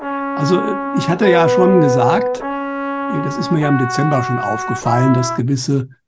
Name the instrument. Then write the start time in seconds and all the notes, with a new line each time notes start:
trombone
0.00 C#4
1.19 B3
2.40 C#4
3.62 F#4
4.84 E4